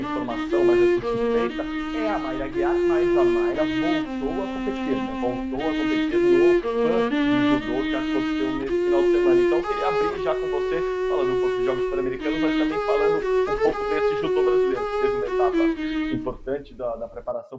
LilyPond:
\new Staff \with { instrumentName = "viola" } { \time 4/4 \tempo 4 = 118 d'8 dis'8 f'4 ais4 dis'4~ | dis'4 f'2 dis'4 | c'2. dis'4 | f'4 ais4 d'4 dis'4~ |
dis'4 f'2 gis'4 | fis'1 | dis'4 gis'4 fis'8 gis'16 a'16 gis'4 | fis'4 gis'4 fis'8 e'8 dis'4 | }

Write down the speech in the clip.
informação, mas essa suspeita, é a Mayra Guiar, mas a Mayra voltou a competir, né? Voltou a competir no PAN de judô que aconteceu nesse final de semana. Então, eu queria abrir já com você, falando um pouco de Jogos Pan-Americanos, mas também falando um pouco desse judô brasileiro, que teve uma etapa importante da, da preparação